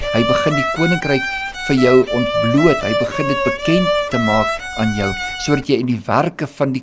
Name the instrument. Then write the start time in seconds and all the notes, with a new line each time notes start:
violin
0.01 D5
0.51 E5
0.76 F#5
1.01 G5
1.53 F#5
1.77 E5
2.06 D5
2.57 E5
2.81 D5
3.11 C#5
3.58 D5
4.11 E5
4.59 F#5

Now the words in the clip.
Hy begin die koninkryk vir jou ontbloot. Hy begin dit bekend te maak aan jou sodat jy in die werke van die